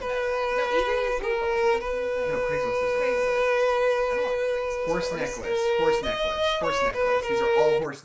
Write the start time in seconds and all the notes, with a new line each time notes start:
0.00 B4
1.22 A#4
1.80 B4
5.43 A#4
6.02 D#5
6.62 C#5
6.93 B4
7.22 A#4